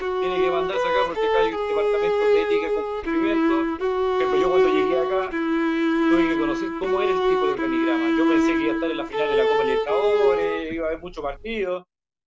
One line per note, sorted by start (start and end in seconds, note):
0.00 0.72 F#4
0.72 1.10 B4
1.14 1.52 A4
1.52 3.03 G#4
3.05 3.79 E4
3.79 5.31 F#4
5.31 6.83 E4
6.84 7.57 F#4
7.57 9.09 E4
9.12 9.86 A4
9.86 10.62 G#4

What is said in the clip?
tiene que mandarse acá porque acá hay departamentos de ética y cumplimiento. Por ejemplo, yo cuando llegué acá, tuve que conocer cómo era el tipo de organigrama. Yo pensé que iba a estar en la final de la Copa Libertadores, iba a haber muchos partidos,